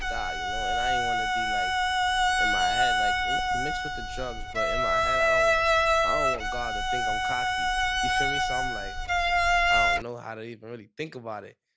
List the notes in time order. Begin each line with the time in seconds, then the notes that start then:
0.00 F#5
4.55 E5
6.39 F#5
9.07 F5